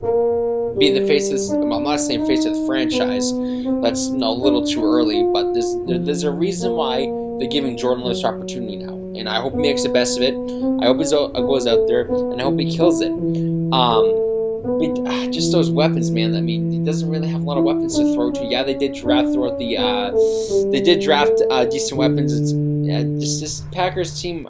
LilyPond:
\new Staff \with { instrumentName = "tuba" } { \time 4/4 \tempo 4 = 82 ais4 g4 d'4 dis'4 | b4 c'4 d'8 dis'8 f'4 | f4 ais2 fis4~ | fis4 b4. c'8 cis'8 b8 |
a8 b8 e8 e'8 e4 a4 | b4 e2. | e'8 d'8 cis'4 d'8 cis'8 b8 a8 | g4 a4 d2 | }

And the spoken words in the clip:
be the face of this, I'm not saying face of the franchise. That's you know, a little too early, but there's there's a reason why they're giving Jordan Love this opportunity now, and I hope he makes the best of it. I hope he goes out there, and I hope he kills it. Um, but just those weapons, man. I mean, he doesn't really have a lot of weapons to throw to. Yeah, they did draft throughout the. Uh, they did draft uh, decent weapons. It's uh, just this Packers team.